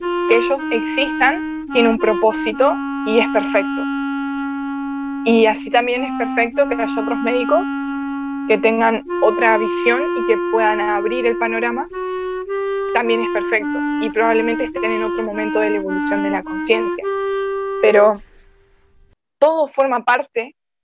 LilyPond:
\new Staff \with { instrumentName = "clarinet" } { \time 4/4 \tempo 4 = 106 f'4 dis'2 cis'8 f'8 | dis'8 cis'2.~ cis'8~ | cis'2~ cis'8 c'4 cis'8~ | cis'1 |
f'1~ | f'4 fis'4 g'4 f'4 | d'4 dis'4 f'4 dis'4 | d'4 dis'8 f'8 g'2 | }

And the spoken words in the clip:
que ellos existan tiene un propósito y es perfecto. Y así también es perfecto que haya otros médicos que tengan otra visión y que puedan abrir el panorama también es perfecto y probablemente estén en otro momento de la evolución de la conciencia. Pero todo forma parte